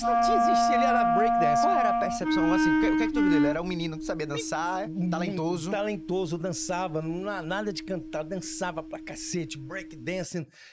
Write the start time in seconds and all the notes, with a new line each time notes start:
0.00 A#3
2.21 D#4
3.11 D4
3.55 D#4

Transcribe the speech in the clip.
não tinha existido, ele era breakdance. Qual era a percepção? Assim, o que, o que é que tu viu dele? Era um menino que sabia dançar, talentoso. Muito talentoso, dançava, não, nada de cantar, dançava pra cacete, breakdancing.